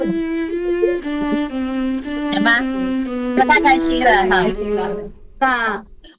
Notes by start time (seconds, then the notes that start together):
0.00 E4
0.50 F4
1.03 D4
1.49 C4
2.04 D4
2.55 C4
3.05 B3
3.56 E3
4.06 F#3
4.54 G#3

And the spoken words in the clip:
有吗？我太开心了，太开心了。那